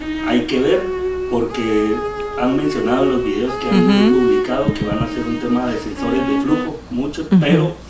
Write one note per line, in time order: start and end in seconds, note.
0.00 0.49 D#4
0.50 1.49 F#4
1.49 2.47 G#4
2.47 3.46 F#4
3.47 3.96 G#4
3.96 4.44 F#4
4.44 5.93 D#4
5.96 6.46 C#4
6.46 6.69 B3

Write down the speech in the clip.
hay que ver porque han mencionado en los videos que han publicado que van a ser un tema de sensores de flujo, muchos, pero